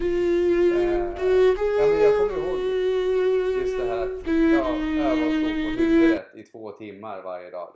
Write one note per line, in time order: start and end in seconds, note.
0.00 1.14 F4
1.17 1.55 F#4
1.56 2.29 G#4
2.29 4.22 F#4
4.26 4.62 E4
4.62 5.77 D#4
5.77 6.16 E4